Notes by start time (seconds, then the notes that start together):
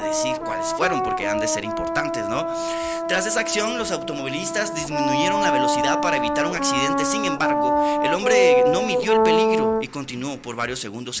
0.00 D#4
0.40 E4
0.80 F#4
1.21 D#4
1.61 E4
4.90 D4
6.57 C#4
7.39 D4
8.20 B3
9.03 A3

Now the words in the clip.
decir cuáles fueron porque han de ser importantes, ¿no? Tras esa acción, los automovilistas disminuyeron la velocidad para evitar un accidente. Sin embargo, el hombre no midió el peligro y continuó por varios segundos